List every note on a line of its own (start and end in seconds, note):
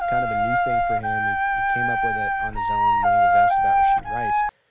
0.00 1.00 F5
1.02 2.52 G5
2.55 3.03 A#5
3.03 3.50 F5
3.50 4.00 G5
4.05 4.49 G#5